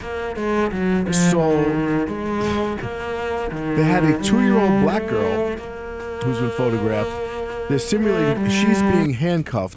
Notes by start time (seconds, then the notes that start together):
0.01 A#3
0.36 G#3
0.71 F#3
1.08 F3
1.38 D#3
2.07 G#3
2.81 A#3
3.51 D#3
4.20 G3
4.90 A3
5.57 A#3
8.02 A3
8.36 G3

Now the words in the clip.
So they had a two year old black girl who's been photographed. They're simulating, she's being handcuffed.